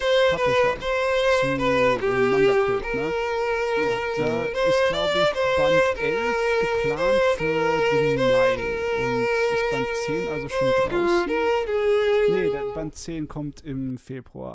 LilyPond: \new Staff \with { instrumentName = "violin" } { \time 4/4 \tempo 4 = 149 c''4 b'4 c''2 | b'4 g'2 ais'4~ | ais'2.~ ais'16 c''8.~ | c''16 d''4 c''4. ais'4~ ais'16~ |
ais'4~ ais'16 c''4 ais'4.~ ais'16~ | ais'16 c''4 ais'2~ ais'8.~ | ais'2 c''4 f'4 | ais'4 gis'2. | }